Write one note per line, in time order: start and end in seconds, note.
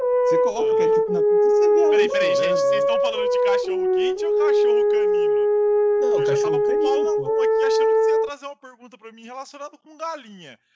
0.00 0.52 B4
0.55 1.06 A4
1.06 2.09 G#4
2.09 3.12 C#5
3.14 3.63 B4
3.63 4.15 F#4
4.15 7.25 G#4
7.25 8.28 A4